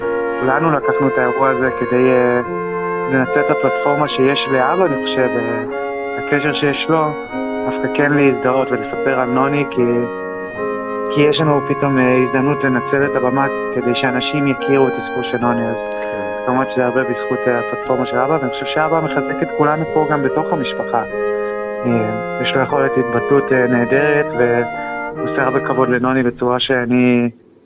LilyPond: <<
  \new Staff \with { instrumentName = "trumpet" } { \time 4/4 \tempo 4 = 74 ais'4 c''4 cis''4 c''4 | f''4 cis''4 dis''4 f''4 | fis''2 f''2 | dis''2 cis''2 |
dis''4 f''4 g''4 gis''4~ | gis''4 dis''4 f''2~ | f''4 dis''2 f''4 | d''4 dis''4 f''4 dis''4 | }
  \new Staff \with { instrumentName = "horn" } { \time 4/4 f'4 c''4. ais'8 a'4 | c''4 ais'4 gis'2 | ais'4 gis'2 ais'4~ | ais'4 gis'2.~ |
gis'2 ais'4 c''4~ | c''2 cis''2~ | cis''2 c''2 | ais'1 | }
  \new Staff \with { instrumentName = "trombone" } { \time 4/4 cis'4 f'2.~ | f'2 dis'4 cis'4~ | cis'4 dis'4 cis'2~ | cis'4 c'4 f'2 |
c'4 cis'2 dis'4~ | dis'4 gis'2. | ais'2 gis'2 | f'4 dis'4. d'8 g'4 | }
  \new Staff \with { instrumentName = "tuba" } { \time 4/4 ais4 a4 ais4 f4 | a4 ais4 c'4 cis'4 | ais4 c'4 cis'4 ais4 | fis4 gis4 cis2 |
gis4 cis'4 ais4 gis4~ | gis2 cis'4. c'8 | ais8 gis8 g4 gis4 f4 | ais8 gis8 g8 dis8 ais4 dis4 | }
>>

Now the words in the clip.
כולנו לקחנו את האירוע הזה כדי אה, לנצל את הפלטפורמה שיש לאבא, אני חושב, והקשר שיש לו, דווקא כן להזדהות ולספר על נוני, כי... כי יש לנו פתאום אה, הזדמנות לנצל את הבמה כדי שאנשים יכירו את הסיפור של נוני, אז כן. כמובן שזה הרבה בזכות אה, הפלטפורמה של אבא, ואני חושב שאבא מחזק את כולנו פה גם בתוך המשפחה. אה, יש לו יכולת התבטאות נהדרת, והוא עושה הרבה כבוד לנוני בצורה שאני